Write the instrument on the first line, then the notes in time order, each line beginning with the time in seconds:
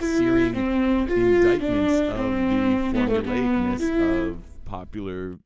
viola
0.00 E4
0.53 C4
1.08 F4
1.59 D4
2.16 C4
2.95 B3
3.08 A3
3.25 B3
3.79 E4